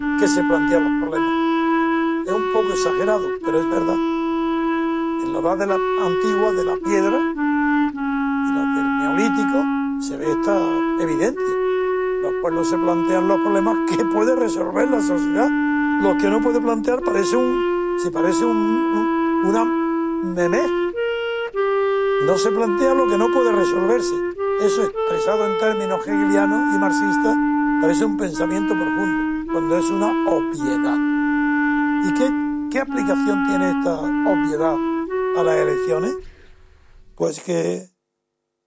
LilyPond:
\new Staff \with { instrumentName = "clarinet" } { \time 4/4 \tempo 4 = 53 d'4 e'4 fis'4 e'4~ | e'4 fis'4 e'8 d'8 cis'4~ | cis'4 e'4 fis'4 e'4~ | e'4 d'2 f'4 |
e'2 f'8 ais'8 g'4 | f'4. g'8 a'4 d'4~ | d'4 dis'4 e'4 d'4~ | d'4 cis'4 d'8 e'8 fis'4 | }